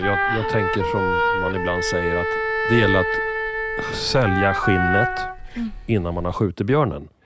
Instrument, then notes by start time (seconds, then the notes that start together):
oboe
0.00 G4
0.40 A4
0.78 A#4
1.54 A4
4.23 G4
4.61 F#4